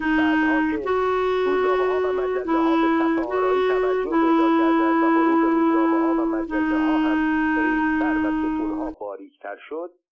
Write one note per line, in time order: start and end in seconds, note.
0.00 0.78 D#4
0.83 2.44 F#4
2.44 3.25 E4
3.27 4.08 F#4
4.08 6.47 E4
6.47 8.90 D#4